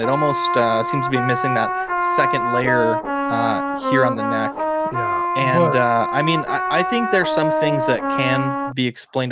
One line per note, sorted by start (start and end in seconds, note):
0.03 1.13 F4
1.13 1.88 F#4
1.88 2.64 F4
2.65 3.03 D#4
3.06 3.81 C#4
3.81 4.16 C4
4.16 4.54 C#4
4.57 4.93 D#4
4.93 6.45 F4
6.46 7.22 F#4
7.22 7.97 D#4
7.98 8.72 C#4